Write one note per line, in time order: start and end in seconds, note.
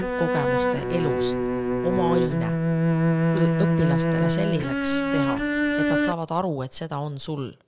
0.00 0.77 B3
0.79 2.29 B2
2.29 4.59 E3
4.63 5.37 C#4
5.37 6.12 D4